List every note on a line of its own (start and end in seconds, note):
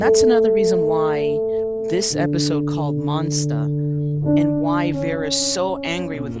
0.00 2.11 A3
2.11 4.23 D3
4.25 4.92 D4
4.92 6.33 C#4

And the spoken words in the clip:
that's another reason why this episode called Monster and why Vera's so angry with Mm.